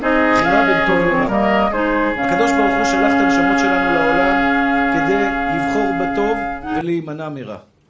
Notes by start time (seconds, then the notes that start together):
0.00 C4 D#4 G#4 D#5
0.43 C#4 F5
0.65 D#5
0.86 F3 C#5
1.08 C4
1.27 G3 A#3 A#4 D#5
1.70 G#3 D#4 G#4 C5
2.13 C#3 C#4 F5
6.61 D#4 F#5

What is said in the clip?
בחירה בין טוב לרע. הקדוש ברוך הוא שלח את הנשמות שלנו לעולם כדי לבחור בטוב ולהימנע מרע.